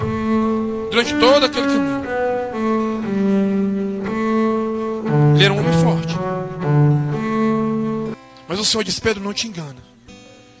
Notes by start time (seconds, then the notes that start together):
0.00 A3
1.04 D4
1.53 C#4
2.04 B3
2.53 A3
3.04 G3
4.07 A3
5.08 D3
5.61 E3
6.12 F#3
6.63 D3
7.12 A3